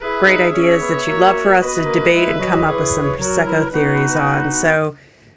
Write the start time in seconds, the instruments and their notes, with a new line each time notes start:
0.00 bassoon E4, clarinet G#4, oboe B4, flute E5
0.25 bassoon D#4
0.51 bassoon C#4, oboe C#5
0.79 bassoon B3
1.05 bassoon A#3, clarinet F#4
1.59 bassoon B3, oboe B4, flute D#5
1.83 bassoon A#3
2.11 bassoon G#3, clarinet E4, flute E5
2.37 bassoon F#3, clarinet F#4, flute D#5
2.64 bassoon E3, clarinet G#4, flute C#5
3.17 bassoon F#3, clarinet F#4, oboe A#4
3.43 clarinet E4, flute B4
3.69 bassoon B2, clarinet D#4, oboe F#4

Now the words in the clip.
great ideas that you'd love for us to debate and come up with some Prosecco theories on. So,